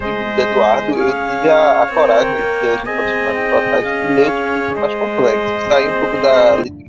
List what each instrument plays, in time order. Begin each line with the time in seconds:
0.00 cello G#3, horn G#4, trumpet C5, clarinet D#5
0.95 cello C#4, trumpet C#5, clarinet F5
1.88 cello C4, horn A#4, clarinet G5
2.41 cello A#3
2.85 cello C4, horn G#4, trumpet D#5, clarinet G#5
3.34 clarinet G5
3.83 cello C#4, clarinet F5
4.27 trumpet C#5
4.74 cello G#3, trumpet C5, clarinet D#5
5.73 cello C4